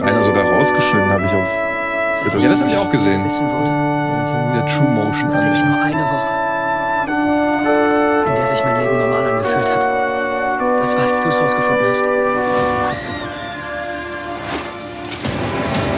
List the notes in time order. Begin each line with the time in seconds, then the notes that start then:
0.00 B3 D4 F#4 D5
1.18 C#4 E4 A4 E5
2.34 D4 F#5
3.56 D3
4.72 D4
5.32 G5
5.90 C#4 E4 A5
7.06 D4 F#5
7.64 A4 D5
8.25 A3 C#5 E5
8.84 G4
9.43 A#3 F#4 F#5
10.58 B3 B4 D5
11.79 G4
12.36 F#4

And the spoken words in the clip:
einer sogar rausgeschnitten, habe ich auf. Seit Ja, das habe ich auch gesehen. wurde, Dann ist wieder True Motion an. hatte ich ey. nur eine Woche, in der sich mein Leben normal angefühlt hat. Das war, als du es rausgefunden hast.